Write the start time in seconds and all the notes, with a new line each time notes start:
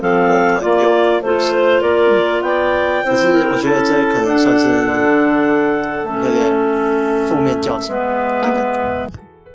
0.00 F3 C4 A4 F5
0.60 A#3 F4 D5
1.21 A3 F4 A4 C5
1.52 C5
1.81 A#3 A#4 D5
2.41 B3 D5 G5
3.04 C4 E4 C5
3.33 A#4
3.61 C#4 A4 A5
4.23 D4 F#5
4.85 D3
6.03 A3 C#4 E5
7.88 G#3 B3 B4